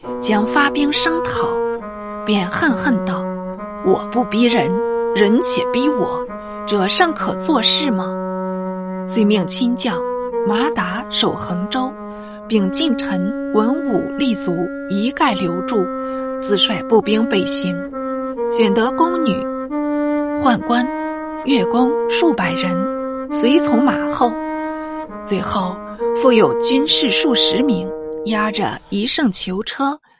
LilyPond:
\new Staff \with { instrumentName = "bassoon" } { \time 4/4 \tempo 4 = 67 b,4 b8 ais8 gis4 fis4 | gis4 ais4 b4 gis4 | fis2. b8 ais8 | gis2 cis'2~ |
cis'4 c'2 cis'4 | c'8 ais8 c'4 d'4 dis'4 | ais4 c'4 d'4 dis'4 | gis4 ais4 dis2 | }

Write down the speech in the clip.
将发兵声讨，便恨恨道：“我不逼人，人且逼我，这尚可做事吗？”遂命亲将马达守衡州。并近臣文武立足一概留住，自率步兵北行，选得宫女、宦官、乐工数百人，随从马后。最后附有军士数十名，押着一乘囚车，